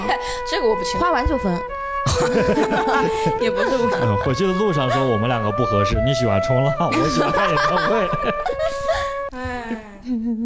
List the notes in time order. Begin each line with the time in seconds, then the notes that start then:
0.01 B4
1.69 C#5
2.12 B4
2.54 A4
3.38 B4
4.23 C#5
5.49 D5
5.93 E5
6.76 D5
8.45 C#5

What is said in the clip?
这个我不清楚，花完就分。也不是我。呃回去的路上说我们两个不合适，你喜欢冲浪， 我喜欢看演唱会。哎，